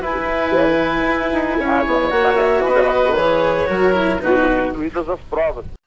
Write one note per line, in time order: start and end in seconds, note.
0.00 0.51 E4
0.00 2.09 E4
0.00 1.57 B4
0.00 2.10 G#5
0.51 1.03 E3
1.06 1.32 E4
1.32 1.58 D#4
1.58 1.84 C#4
1.58 2.64 C#5
1.86 2.10 B3
2.09 2.62 A#3
2.09 3.14 F#4
2.09 2.35 F#5
2.35 2.61 E5
2.64 3.17 B3
2.64 3.68 B4
2.64 3.15 D#5
3.15 3.69 E3
3.15 3.66 G#4
3.15 4.19 C#5
3.66 4.21 F#3
3.66 3.92 F#4
3.66 4.21 A#4
3.92 4.18 E4
4.20 4.73 B2
4.20 4.73 D#4
4.20 4.76 F#4
4.20 4.72 B4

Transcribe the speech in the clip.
Eles querem que haja retaliação delator, que sejam destruídas as provas